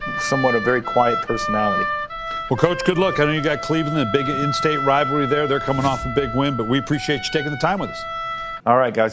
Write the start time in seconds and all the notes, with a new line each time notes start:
0.00 D5
0.84 E5
1.26 D5
2.08 E5
2.54 C5
2.94 D5
3.35 E5
6.91 F#5
7.76 E5